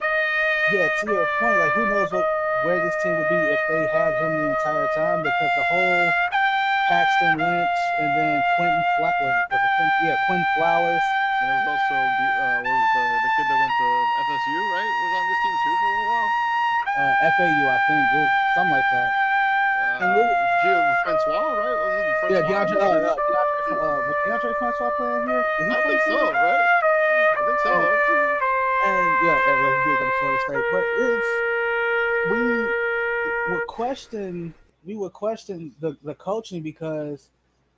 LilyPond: \new Staff \with { instrumentName = "trumpet" } { \time 4/4 \tempo 4 = 57 dis''4 d''4 dis''2~ | dis''4 f''4 g''4 f''4~ | f''4 g''2. | a''4 ais''2. |
g''2. f''4 | dis''2 d''2 | dis''4 f''8 dis''8 d''4 c''4~ | c''4 ais'2. | }